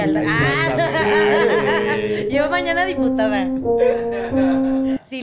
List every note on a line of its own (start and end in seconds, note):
0.00 0.33 D#3
0.37 0.97 C#3
0.97 2.29 G#3
2.32 2.96 C#4
2.96 3.61 C4
3.64 4.30 A#3
4.30 4.96 C4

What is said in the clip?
al... Yo mañana diputada. Sí,